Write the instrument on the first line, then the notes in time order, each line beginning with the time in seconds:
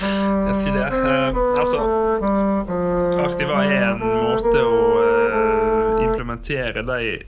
bassoon
0.00 G3
0.89 C4
1.32 B3
1.76 A3
2.19 G3
2.67 F3
3.52 G3
3.99 A3
4.42 A#3
5.30 A3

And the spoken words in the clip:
Jeg sier det. Eh, altså Aktiva er en måte å eh, implementere de